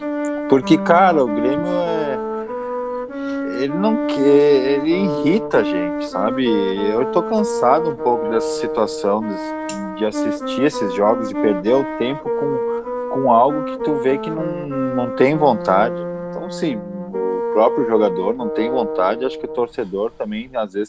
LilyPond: \new Staff \with { instrumentName = "bassoon" } { \time 4/4 \tempo 4 = 98 d'4 g4 d'4 a4 | b4 cis'4 d'2 | d4 d'4 c'8 ais8 a4 | ais4 dis2 dis'4~ |
dis'8 d'8 c'8 b8 c'8 d'8 dis'4 | ais4 b4 c'8 ais8 a8 f8 | c'4 f2. | ais2 dis2 | }